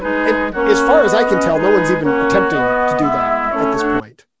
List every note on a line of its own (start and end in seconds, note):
0.00 0.53 G#3
0.00 0.51 D#4
0.00 0.52 G#4
0.00 0.50 B4
0.52 1.02 A#3
0.52 1.04 C#4
0.52 1.52 F#4
0.52 1.03 C#5
1.02 1.52 B3
1.02 1.27 B3
1.02 1.51 D#5
1.27 1.52 C#4
1.51 2.02 G#3
1.51 2.01 D#4
1.51 2.03 G#4
1.51 2.01 B4
2.01 2.52 A#3
2.01 2.51 C#4
2.01 3.01 F#4
2.01 2.52 C#5
2.52 3.52 B3
2.52 3.01 B3
2.52 3.02 D#5
3.01 3.51 G#3
3.01 3.76 E4
3.01 3.51 E5
3.51 4.00 A3
3.51 3.77 C#4
3.51 4.00 C#5
3.77 4.00 D4
3.77 4.00 F#4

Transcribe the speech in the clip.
And as far as I can tell, no one's even attempting to do that at this point